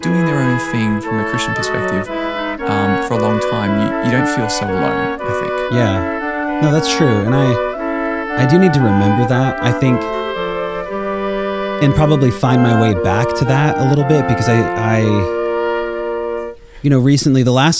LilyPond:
<<
  \new Staff \with { instrumentName = "flute" } { \time 4/4 \tempo 4 = 116 b'2 cis''4 dis''4 | e''4 fis''4 d''4 e''4 | fis''2 d''4 e''4 | fis''2 d''4 e''4 |
fis''4 g''4 e''2 | d''1 | f''4 d''4 g''4 f''4~ | f''4 d''2. | }
  \new Staff \with { instrumentName = "oboe" } { \time 4/4 gis'2 a'2 | b'4 cis''4 b'4. a'8~ | a'8 b'8 cis''4 b'4. a'8~ | a'8 b'8 cis''4 b'4 a'4~ |
a'4 b'4 g'4 c''4~ | c''4 b'2. | c''4 ais'2 a'4~ | a'4 ais'2. | }
  \new Staff \with { instrumentName = "clarinet" } { \time 4/4 e'2. fis'4 | e'8 dis'8 cis'4 fis'4 e'4 | d'4 cis'4 fis'4 e'4 | d'4 cis'4 fis'4 e'4 |
d'2 c'8 d'8 e'8 fis'16 g'16 | a'4 g'2. | c'4 f'4 dis'8 d'8 c'4 | f'1 | }
  \new Staff \with { instrumentName = "bassoon" } { \time 4/4 e2 a4 gis8 fis8 | gis4 ais4 b4 cis'4 | d'4 ais4 b4 cis'4 | d'4 ais4 b4 cis'4 |
d'4 b4 c'8 b8 a4 | f4 g2. | a4 ais4 dis4 f4~ | f4 ais2. | }
>>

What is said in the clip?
doing their own thing from a Christian perspective um, for a long time. You you don't feel so alone. I think. Yeah. No, that's true. And I I do need to remember that. I think and probably find my way back to that a little bit because I I you know, recently the last